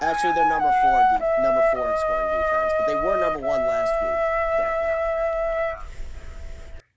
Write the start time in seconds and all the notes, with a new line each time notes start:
0.00 G#5
0.59 F#5
1.19 E5
1.74 D#5
3.41 E5